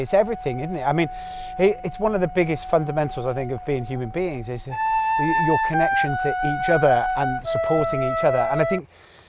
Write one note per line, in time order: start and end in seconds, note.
0.00 4.70 F#5
4.70 5.72 A5
5.72 6.06 G5
6.06 7.41 F#5
7.44 8.79 E5